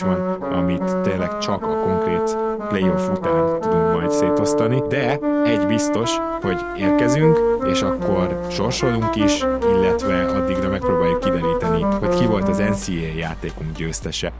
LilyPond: \new Staff \with { instrumentName = "bassoon" } { \time 4/4 \tempo 4 = 150 fis4 cis4 fis4 gis4 | a2~ a8 gis8 fis4 | e4 a4 d2~ | d4 d'2 e'4 |
f'4 d'4 ais4 c'4 | f2 f'8 e'8 d'8 c'8 | ais4 c'2 b4 | c'8 b8 a8 g8 f4 g4 | }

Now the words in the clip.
van, amit tényleg csak a konkrét playoff után tudunk majd szétosztani, de egy biztos, hogy érkezünk, és akkor sorsolunk is, illetve addigra megpróbáljuk kideríteni, hogy ki volt az NCAA játékunk győztese.